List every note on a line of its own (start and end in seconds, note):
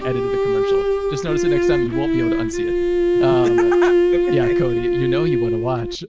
0.00 1.25 G4
1.26 1.89 F4
1.91 2.53 E4
2.53 5.95 F4